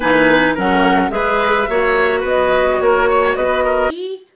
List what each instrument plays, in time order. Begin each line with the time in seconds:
0.00 bassoon E3, clarinet D#4, oboe B4, flute G#5
0.54 bassoon F#3, clarinet C#4, oboe A#4, flute F#5
1.10 bassoon G#3, clarinet G#4, oboe B4, flute E5
1.69 bassoon A#3, clarinet F#4, oboe C#5
2.20 bassoon B3, oboe B4
2.26 flute D#5
2.80 bassoon A#3, oboe A#4, flute C#5
3.09 oboe C#5
3.36 bassoon B3, oboe B4, flute D#5
3.64 oboe A#4